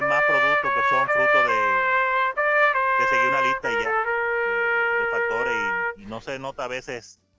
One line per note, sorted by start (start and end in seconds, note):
0.00 0.63 D5
0.63 1.06 C#5
1.07 1.48 D5
1.48 2.33 C5
2.36 2.74 D5
2.74 3.59 C5
3.63 3.84 A#4
3.84 4.05 A4
4.05 5.98 A#4